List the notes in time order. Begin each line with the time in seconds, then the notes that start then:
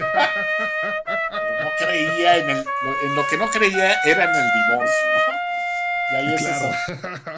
0.00 D#5
1.06 E5
1.33 D#5
2.65 C#5
3.72 F#5
4.24 F5
4.78 D#5
5.30 F5